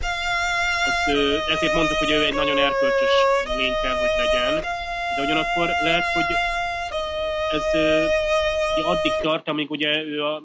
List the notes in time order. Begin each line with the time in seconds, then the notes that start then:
0.02 F5
1.14 D#5
2.32 C#5
3.46 D#5
4.63 F5
6.91 D#5